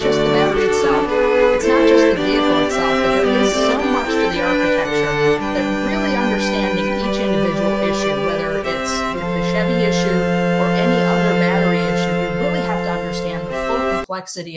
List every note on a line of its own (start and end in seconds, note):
0.00 0.55 D3
0.00 0.52 A3
0.00 1.08 F#4
0.00 0.53 D5
0.52 1.60 D4
0.52 0.81 D4
0.52 1.08 A4
0.81 1.04 C#4
1.04 1.58 B3
1.04 1.60 G#4
1.04 1.62 B4
1.60 2.16 A3
1.60 2.15 E4
1.60 2.14 A4
1.60 2.16 C5
2.15 2.69 B3
2.15 2.69 D4
2.15 4.05 G4
2.15 2.70 D5
2.69 3.24 C4
2.69 3.22 C4
2.69 3.24 E5
3.22 3.51 G3
3.22 3.49 B3
3.22 3.78 D5
3.52 3.79 A3
3.52 3.79 C4
3.78 4.05 B3
3.78 4.05 D4
3.78 4.84 G5
4.05 4.32 C4
4.05 4.31 E4
4.05 4.33 A4
4.31 7.00 D4
4.31 4.84 D4
4.31 4.88 B4
4.84 5.38 D3
4.84 5.40 A4
4.84 5.38 F#5
5.38 8.63 G3
5.38 8.65 B4
5.38 7.03 G5
7.00 9.17 G4
7.00 8.64 D5
8.63 9.17 C4
8.63 14.04 C5
8.63 9.17 E5
9.17 13.49 F3
9.17 13.52 A4
9.17 13.49 F5
13.49 14.03 C4
13.49 14.04 G4
13.49 14.04 E5